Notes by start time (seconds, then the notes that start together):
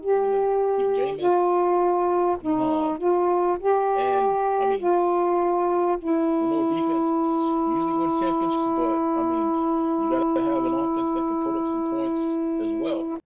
0.00 G4
1.17 F4
2.41 D#4
2.97 F4
3.59 G4
4.77 F4
5.98 E4